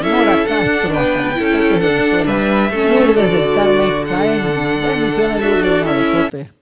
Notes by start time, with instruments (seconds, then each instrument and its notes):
0.00 cello C#4, viola E4, violin A4 E5
0.46 cello D4, viola D4, violin F#5
0.93 cello B3, violin B4 G5
1.34 cello C#4, viola E4, violin A4
1.79 viola D4, cello D4, violin F#5
2.25 cello G3, violin B4 E5
2.69 cello A3, viola C#4, violin A4
3.15 cello D3, viola F#4, violin D5
3.62 violin F#4
4.04 viola D4, violin A4 F#5
5.41 cello D4, viola F#4, violin E5
5.62 violin D5
5.84 cello C#4, viola E4, violin E5